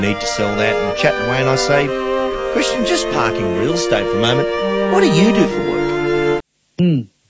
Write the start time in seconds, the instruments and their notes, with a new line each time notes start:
0.00 viola A#4, violin D5 F5
0.06 cello A#3
0.50 viola G#4
0.96 cello B3, viola G4, violin G5
1.42 violin F5
1.85 cello C4, violin C5 D#5
2.34 cello A#3
2.78 cello A3, viola F4
3.67 cello A#3, violin A#4 D5
4.60 cello G3, viola G4
5.03 violin D#5
5.49 cello D3, viola F4, violin F5
5.95 violin A4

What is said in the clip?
need to sell that and we're chatting away and I say, Christian, just parking real estate for a moment. What do you do for work? Mm.